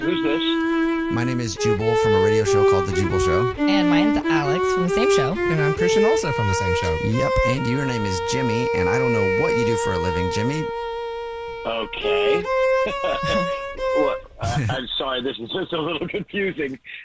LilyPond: \new Staff \with { instrumentName = "violin" } { \time 4/4 \tempo 4 = 135 e'2.~ e'8 gis'8 | a'4. g'4 fis'16 e'16 fis'4 | d'4. e'8 fis'4 g'4 | f'8 g'8 a'4 ais'2 |
c''4 ais'2.~ | ais'1~ | ais'2. gis'4 | c''4 cis''2 c''4 | }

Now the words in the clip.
Who's this? My name is Jubal from a radio show called The Jubal Show. And mine's Alex from the same show. And I'm Christian, also from the same show. Yep. And your name is Jimmy. And I don't know what you do for a living, Jimmy. Okay. well, I, I'm sorry. This is just a little confusing.